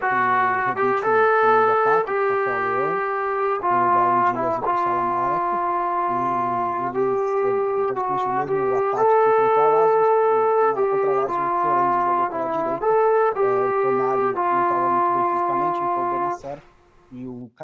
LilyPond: \new Staff \with { instrumentName = "trombone" } { \time 4/4 \tempo 4 = 117 fis'4. g'8 a'2 | g'2. f'4~ | f'8 e'8 f'2.~ | f'4. g'2 fis'8~ |
fis'8 g'4 a'2~ a'8~ | a'4 g'4 f'2 | e'4 a'4 g'2 | f'1 | }